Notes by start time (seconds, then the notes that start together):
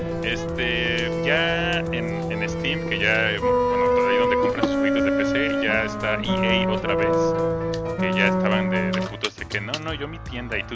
0.00 E3
3.40 B3
4.55 C#4
5.67 G#3
6.26 F#3
6.82 E3
7.97 F#3